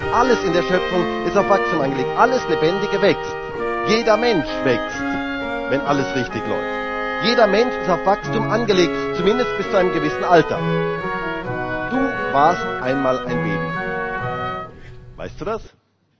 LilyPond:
<<
  \new Staff \with { instrumentName = "oboe" } { \time 4/4 \tempo 4 = 131 dis''2. d''4 | dis''2.~ dis''8. d''16~ | d''8. g''4 dis''4 f''4~ f''16~ | f''8. fis''4 dis''2~ dis''16~ |
dis''2 cis''4 e''4~ | e''2 dis''4 cis''4~ | cis''4 b'4 cis''4 e''4 | dis''4 cis''2 dis''4 | }
  \new Staff \with { instrumentName = "oboe" } { \time 4/4 ais'4 c''2 ais'4~ | ais'1~ | ais'4.~ ais'16 gis'2 ais'16~ | ais'4.~ ais'16 gis'2~ gis'16~ |
gis'2. cis''4 | b'4 cis''4. b'4. | ais'4 fis'2.~ | fis'4 gis'4 fis'2 | }
  \new Staff \with { instrumentName = "horn" } { \time 4/4 g'2 f'2 | g'2.~ g'8. f'16~ | f'8. dis'2 cis'4~ cis'16~ | cis'4.~ cis'16 c'2~ c'16~ |
c'2 e'4 gis'4~ | gis'4 fis'4. gis'16 a'16 gis'4 | fis'8 e'8 dis'4 cis'8 b8 cis'8 ais8 | b2 ais4 fis4 | }
  \new Staff \with { instrumentName = "double bass" } { \time 4/4 dis'8 d'8 c'8 ais8 a4 ais4 | dis2.~ dis8. ais16~ | ais8. dis'4 c'4 cis'4 ais16~ | ais8. fis4 gis2~ gis16~ |
gis2 cis4 cis'4 | gis4 ais4 b4 e4 | fis4 b,4 ais8 gis8 ais8 fis8 | b4 e4 fis4 b,4 | }
>>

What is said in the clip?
Alles in der Schöpfung ist auf Wachstum angelegt. Alles Lebendige wächst. Jeder Mensch wächst, wenn alles richtig läuft. Jeder Mensch ist auf Wachstum angelegt, zumindest bis zu einem gewissen Alter. Du warst einmal ein Baby. Weißt du das?